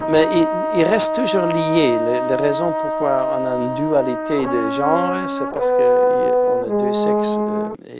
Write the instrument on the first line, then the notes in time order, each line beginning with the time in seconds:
trombone
0.00 D#4
4.44 C#4
5.56 B3
6.66 G#3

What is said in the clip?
Mais il, reste toujours lié. La, raison pourquoi on a une dualité de genre, c'est parce qu'on a deux sexes. euh,